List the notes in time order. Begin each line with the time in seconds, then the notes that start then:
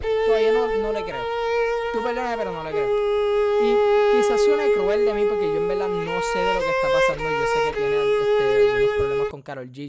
0.02 A4
1.10 A#4
2.70 G#4
6.06 A#4
6.59 C5
7.18 A#4
7.74 G#4